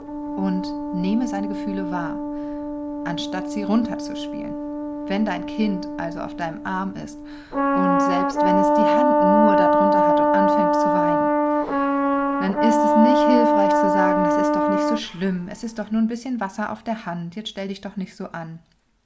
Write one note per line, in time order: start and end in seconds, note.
0.00 7.50 D4
7.53 8.34 C#4
8.34 11.67 D4
11.69 12.52 C#4
12.52 15.02 D4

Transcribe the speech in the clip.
und nehme seine Gefühle wahr, anstatt sie runterzuspielen. Wenn dein Kind also auf deinem Arm ist und selbst wenn es die Hand nur darunter hat und anfängt zu weinen, dann ist es nicht hilfreich zu sagen, das ist doch nicht so schlimm, es ist doch nur ein bisschen Wasser auf der Hand, jetzt stell dich doch nicht so an.